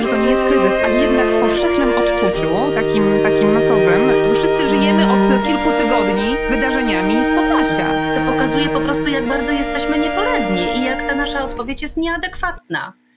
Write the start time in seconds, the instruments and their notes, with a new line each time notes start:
0.00 cello C4, viola G4, violin C5 D#5
0.79 cello A3, viola F4
1.57 cello A#3, violin A#4 D5
2.32 cello D#3, viola G4, violin D#5
4.66 cello G3
5.41 cello A#3, viola D4, violin F5
6.15 cello D#4, viola D#4, violin G5
7.69 cello D#3
9.25 cello A#3, viola D4, violin F5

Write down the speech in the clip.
że to nie jest kryzys, a jednak w powszechnym odczuciu, takim, takim masowym, to wszyscy żyjemy od kilku tygodni wydarzeniami z Podlasia. To pokazuje po prostu, jak bardzo jesteśmy nieporadni i jak ta nasza odpowiedź jest nieadekwatna.